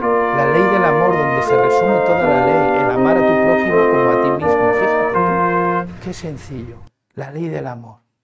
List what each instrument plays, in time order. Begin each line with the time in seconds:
0.00 tuba A#3, trombone F4, horn A#4, trumpet D5
1.09 trumpet D#5
1.45 tuba A3, horn C5, trumpet F5
1.86 trombone D#4
2.20 tuba B3, trombone D4, horn G4
2.94 tuba C4, trombone D#4, trumpet D#5
3.68 tuba A3, trombone C4, horn F4
4.39 tuba A#3, trombone D4, horn A#4, trumpet D5
4.76 trombone D#4
5.13 tuba F3, trombone F4, trumpet C5